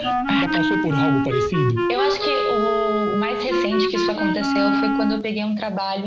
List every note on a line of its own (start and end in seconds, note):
0.03 0.23 B3
0.23 0.45 C#4
0.45 0.87 D#4
0.87 1.28 C#4
1.28 1.50 G#4
1.50 1.72 F#4
1.73 1.94 F4
1.94 2.16 G4
2.18 3.48 G#4
3.48 3.68 F4
3.68 3.90 F#4
3.91 4.13 F4
4.14 4.36 D#4
4.37 5.21 C#4